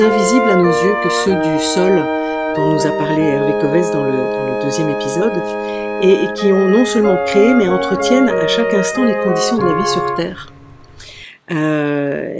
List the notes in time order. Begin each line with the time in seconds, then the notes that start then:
0.00 A3 F4 C5 F5
0.62 A#3 A#4 D5
1.27 D#4 G5
2.55 G3 A#5
3.16 G#3 C5 G#5
6.37 G#4 D#5
7.01 C#4 C#5 F5
7.32 C4
7.63 A#3 C#4 F#5
7.96 G#3 F5
8.28 F#3 A#4 D#5
8.92 G#3 G#4 C5
9.27 F#4
9.55 C#3 F4 G#4 C#5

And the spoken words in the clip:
invisibles à nos yeux que ceux du sol dont nous a parlé Hervé Covès dans le, deuxième épisode, et, qui ont non seulement créé, mais entretiennent à chaque instant les conditions de la vie sur Terre. Euh,